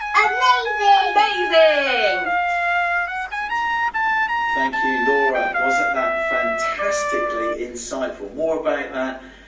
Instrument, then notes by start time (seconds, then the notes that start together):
trumpet
0.00 G#5
0.22 F#5
0.64 G#5
1.85 F#5
2.25 F5
3.07 F#5
3.30 G#5
3.49 A#5
3.93 A5
4.28 A#5
4.72 A5
5.33 G5
5.54 F5
5.95 E5
6.77 D5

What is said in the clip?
Amazing! Amazing! Thank you, Laura. Wasn't that fantastically insightful? More about that